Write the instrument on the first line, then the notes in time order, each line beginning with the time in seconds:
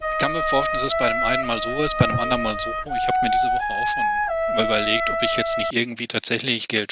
flute
0.00 D#5
0.89 E5
1.42 D#5
2.87 F#5
3.59 G#5
4.28 E5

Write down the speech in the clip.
kann mir vorstellen, dass es bei dem einen mal so ist, bei dem anderen mal so. Ich habe mir diese Woche auch schon überlegt, ob ich jetzt nicht irgendwie tatsächlich Geld